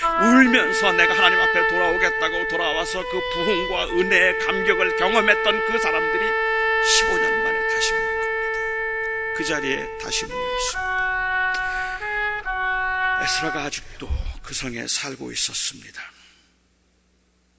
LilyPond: \new Staff \with { instrumentName = "oboe" } { \time 4/4 \tempo 4 = 140 e'4 a'2.~ | a'2. b'4~ | b'4 a'2.~ | a'1~ |
a'1~ | a'1 | b'4 fis'2. | gis'4 fis'2. | }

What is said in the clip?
울면서 내가 하나님 앞에 돌아오겠다고 돌아와서 그 부흥과 은혜의 감격을 경험했던 그 사람들이 15년 만에 다시 모인 겁니다. 그 자리에 다시 모여 있습니다. 에스라가 아직도 그 성에 살고 있었습니다.